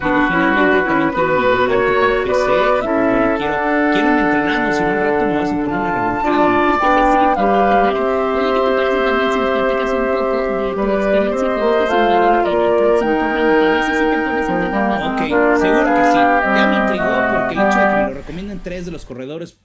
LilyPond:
<<
  \new Staff \with { instrumentName = "flute" } { \time 4/4 \tempo 4 = 106 b'2. cis''4 | d''4 e''4 fis''2~ | fis''2 a''2 | g''4 f''4 e''2~ |
e''2. d''4 | dis''4 f''4 d''4 g''4~ | g''2. d''8 dis''8 | f''4 dis''2 d''4 | }
  \new Staff \with { instrumentName = "oboe" } { \time 4/4 fis'2 b'4 cis''4 | b'4 a'2.~ | a'2 f'4 d''4~ | d''4 b'4 c''2~ |
c''2. b'4 | c''2 ais'2~ | ais'2. f'8 g'8 | gis'8 g'4. fis'4 g'4 | }
  \new Staff \with { instrumentName = "clarinet" } { \time 4/4 d'8 e'8 fis'8 e'8 fis'2~ | fis'4 e'4 d'2~ | d'2. f'4 | d'4 g'2.~ |
g'1~ | g'4 f'2 dis'4~ | dis'2 ais8 c'8 d'4~ | d'4 g4 a4 b4 | }
  \new Staff \with { instrumentName = "bassoon" } { \time 4/4 b8 cis'8 d'8 cis'8 b4 ais4 | b4 cis'4 d'2 | d2. d'4 | b4 g4 c'2~ |
c'2. g4 | c'8 ais8 a4 ais4 dis4~ | dis4. f8 g8 gis8 ais4 | b4 c'4 c4 g4 | }
>>